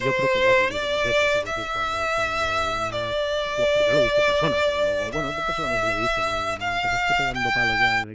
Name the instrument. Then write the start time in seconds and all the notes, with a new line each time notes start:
violin
0.00 C5
0.70 D5
1.46 E5
2.91 D5
5.12 E5
6.60 F5
7.34 G5